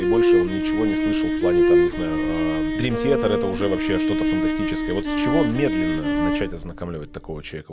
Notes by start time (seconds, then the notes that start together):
0.00 F4
0.47 D#4
1.41 F4
1.92 D#4
2.89 A#3
3.59 D#4
5.05 D4
5.55 D#4
6.02 D4